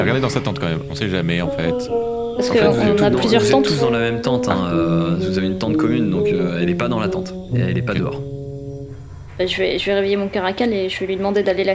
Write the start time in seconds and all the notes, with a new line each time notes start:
0.00 C#3
1.44 C#4
1.64 B3
1.89 A#3
2.36 B3
2.61 A#3
2.82 G#3
3.09 F#3
3.31 G#3
3.77 A#3
4.24 B3
4.71 E3
5.17 F#3
5.64 D#3
6.13 G#3
6.36 F#3
6.59 F3
7.03 F#3
7.51 B2
7.97 C#3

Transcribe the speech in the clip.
regarder dans sa tente quand même. On sait jamais en fait. Parce qu'on a dans, plusieurs vous êtes tentes. tous dans la même tente. hein, euh, vous avez une tente commune, donc euh, elle est pas dans la tente. Et elle est pas Ok. dehors. Bah, je, vais, je vais réveiller mon caracal et je vais lui demander d'aller la